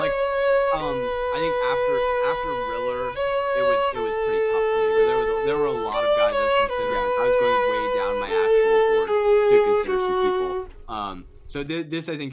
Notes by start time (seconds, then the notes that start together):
0.00 C#5
0.80 B4
3.15 C#5
3.94 A4
5.93 D5
6.32 C#5
6.69 B4
8.28 A4
9.07 G#4
9.86 F#4